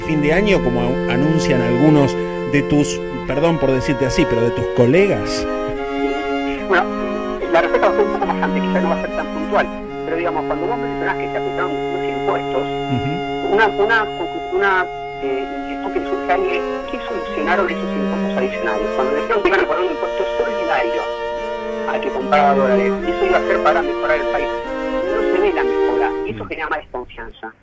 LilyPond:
<<
  \new Staff \with { instrumentName = "violin" } { \time 4/4 \tempo 4 = 73 c''1 | cis''2 dis''4 f''4 | dis''4 cis''4 dis''2 | f''1~ |
f''1~ | f''4. dis''2 d''8~ | d''2. dis''4 | f''8 dis''8 d''4 c''4 ais'4 | }
  \new Staff \with { instrumentName = "violin" } { \time 4/4 a'1 | ais'2 gis'2~ | gis'8 fis'8 f'4 ais'4 gis'4~ | gis'1~ |
gis'2.~ gis'8 cis''8~ | cis''2~ cis''8 c''4 ais'8~ | ais'1 | c''4 ais'4. gis'8 g'4 | }
  \new Staff \with { instrumentName = "viola" } { \time 4/4 f'1~ | f'4 fis'4 dis'4 cis'4 | c'4 cis'2 c'4 | cis'1~ |
cis'2.~ cis'8 gis'8~ | gis'8 ais'2 f'4.~ | f'2. g'4 | f'2 dis'8 f'8 g'4 | }
  \new Staff \with { instrumentName = "cello" } { \time 4/4 f1 | ais2 c'4 cis'4 | gis4 ais8 gis8 fis4 gis4 | cis1~ |
cis2~ cis8 cis'4. | c'8 ais8 gis8 g4 a4 ais8~ | ais2 a4 g4 | a4 ais4 c'8 d'8 dis'4 | }
>>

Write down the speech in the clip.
fin de año, como anuncian algunos de tus, perdón por decirte así, pero de tus colegas? Bueno, la respuesta va a ser un poco más amplia, quizás no va a ser tan puntual, pero digamos, cuando vos mencionás que se aplicaron distintos impuestos, Ujú. una, una, una eh, inquietud que surge ahí es, ¿qué solucionaron esos impuestos adicionales? Cuando dijeron que iban a poner un impuesto solidario al que compraba dólares, y eso iba a ser para mejorar el país, no se ve la mejora, y eso Mm. genera más desconfianza.